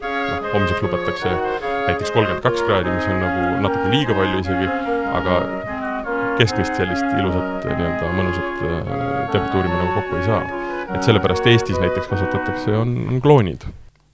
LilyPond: <<
  \new Staff \with { instrumentName = "flute" } { \time 4/4 \tempo 4 = 149 f''4 dis''4 cis''4 fis''4 | f''4 dis''4 cis''4 dis''4 | f''4 g''4 gis''4 f''4~ | f''4 dis''2 cis''4 |
fis''4 f''4 dis''2 | cis''2 f''4 fis''4 | a''4 gis''2 fis''4~ | fis''4 dis''4 b'2 | }
  \new Staff \with { instrumentName = "oboe" } { \time 4/4 cis''4 c''4 cis''4. c''8 | cis''4 c''4 ais'4 gis'4~ | gis'4 ais'4 c''4 gis'4 | ais'2 gis'8 fis'8 f'4 |
gis'2 ais'4 gis'4~ | gis'2 cis''2~ | cis''2~ cis''8 b'8 ais'4 | cis''4 b'4 fis'2 | }
  \new Staff \with { instrumentName = "clarinet" } { \time 4/4 gis'2. fis'4 | gis'4. fis'8 f'4 dis'4 | cis'2 dis'4 cis'4~ | cis'2 c'4 cis'4 |
dis'4 cis'2 c'4 | f'2 gis'4 cis'4 | fis'2 f'4 cis'4 | fis'2 dis'2 | }
  \new Staff \with { instrumentName = "bassoon" } { \time 4/4 cis'4 gis4 f4 dis4 | cis4 gis4 ais4 c'4 | cis'4 ais4 gis4 cis'8 c'8 | ais8 gis8 fis4 gis4 ais4 |
c'4 cis'4 fis4 gis4 | cis2 cis'4 a8 gis8 | fis4 cis'4 cis4 fis4 | ais4 b4 b,2 | }
>>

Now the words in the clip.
noh, homseks lubatakse näiteks kolmkümmend kaks kraadi, mis on nagu natuke liiga palju isegi, aga keskmist sellist ilusat nii-öelda mõnusat äh, temperatuuri me nagu kokku ei saa. et sellepärast Eestis näiteks kasvatatakse, on, on kloonid.